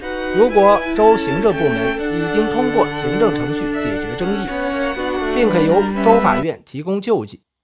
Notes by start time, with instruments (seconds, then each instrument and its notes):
0.00 cello D#4, viola F#4, violin B4 F#5
0.48 cello E4, viola E4, violin G#5
0.95 cello C#4, violin A4 A5
1.50 cello A3, viola C#4, violin G5
1.98 cello D4, viola D4, violin F#5
2.48 cello D3
3.46 cello D4
3.73 violin E5
3.93 violin F#5
4.22 cello C#4
4.46 cello B3, viola C#4, violin C#5
4.71 cello A#3
4.95 cello B3, viola D4, violin F#4
5.19 cello A3
5.43 cello G3, violin B4
5.68 violin A#4
5.93 viola C#4, violin B4 E5
6.20 viola B3